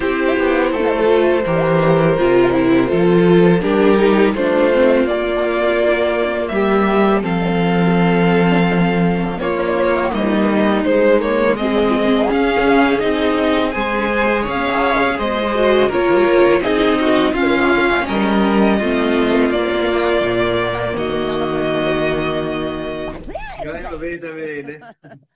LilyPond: <<
  \new Staff \with { instrumentName = "violin" } { \time 4/4 \tempo 4 = 83 c''1~ | c''4 ais'4 c''4 d''4~ | d''4 e''4 f''2~ | f''4 cis''4 dis''4 c''8 cis''8 |
dis''4 f''4 dis''4 gis''4 | f''4 dis''4 cis''4 dis''4 | f''4 dis''2 d''4~ | d''4 dis''2. | }
  \new Staff \with { instrumentName = "violin" } { \time 4/4 g'4 a'4 ais'2 | a'4 g'4 f'2~ | f'4 g'4 a'2~ | a'4 f'4 dis'2 |
gis'2. c''4 | cis''4 c''4 ais'4 gis'8 fis'8 | f'4 ais'4 f'2~ | f'4 fis'2. | }
  \new Staff \with { instrumentName = "viola" } { \time 4/4 e'4. f'8 g'4 f'8 e'8 | f'4 d'8 dis'8 d'8 c'8 ais4~ | ais2 c'2~ | c'4 ais2 gis8 ais8 |
c'4 cis'4 dis'4 gis'4~ | gis'4. fis'8 f'4 dis'4 | cis'2 c'4 ais4~ | ais1 | }
  \new Staff \with { instrumentName = "cello" } { \time 4/4 c'8 b8 a4 e4 c4 | f4 g4 a4 ais4~ | ais4 g4 f2~ | f4 ais4 g4 gis4~ |
gis4 cis'4 c'4 gis4 | cis'4 gis4 ais4 c'4 | cis'4 g4 a4 ais4 | ais,4 dis2. | }
>>